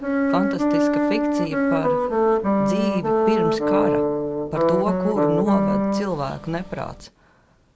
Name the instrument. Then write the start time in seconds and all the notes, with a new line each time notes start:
bassoon
0.00 C#4
0.57 D4
1.50 C#4
1.82 B3
2.09 A3
2.43 G3
3.02 A3
3.58 D3
4.53 E3
4.85 F#3
5.13 D3
5.45 G3